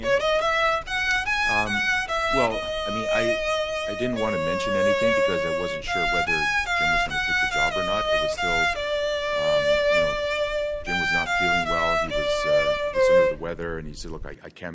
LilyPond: \new Staff \with { instrumentName = "violin" } { \time 4/4 \tempo 4 = 144 cis''8 dis''8 e''4 fis''4 gis''4 | fis''4 e''4 dis''2~ | dis''2 cis''2~ | cis''2 f''4 gis''4 |
f''4 fis''4 f''8 dis''4. | f''4 d''2.~ | d''2 g''4 f''4 | e''4 d''2 c''4 | }